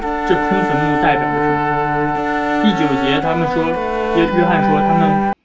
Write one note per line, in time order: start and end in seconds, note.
0.00 1.10 D4
0.00 5.33 D4
0.00 3.22 A4
0.00 4.29 F#5
1.11 2.15 D3
2.15 2.69 D4
2.70 3.23 C#4
3.23 3.74 B3
3.23 5.33 B4
3.74 4.28 A3
4.29 5.33 G3
4.29 5.33 G5